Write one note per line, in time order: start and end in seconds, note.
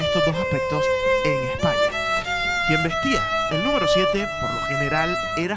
0.00 0.32 D5
0.33 1.58 C5
1.58 1.90 D5
1.91 2.23 E5
2.24 2.88 F5
2.89 3.51 E5
3.51 4.15 D5
4.17 5.44 E5